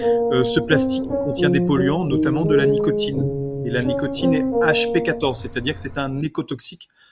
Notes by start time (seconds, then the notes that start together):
0.00 A#3
0.70 C4
1.08 C#4
1.37 F3
1.76 F#3
2.09 D#3
2.43 G#3
3.16 C#3
3.84 C#4
4.21 C4
4.51 A#3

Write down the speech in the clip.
Euh, Ce plastique contient des polluants, notamment de la nicotine. Et la nicotine est HP14, c'est-à-dire que c'est un écotoxique